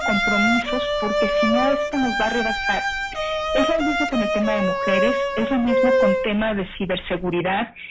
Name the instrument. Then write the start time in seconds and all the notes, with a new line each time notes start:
violin
0.00 F5
0.65 D5
1.91 G5
3.14 D#5
3.79 F5
4.12 D#5
4.43 C#5
5.66 C5